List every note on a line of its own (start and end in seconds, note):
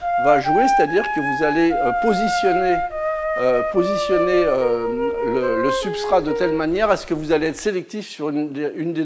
0.00 0.42 F5
0.44 0.85 G5
0.85 1.68 G#5
1.69 2.90 F5
2.90 3.73 D#5
3.73 4.57 D5
4.59 5.41 A#4
5.41 5.81 C5
5.81 6.23 G#4
6.25 6.67 A#4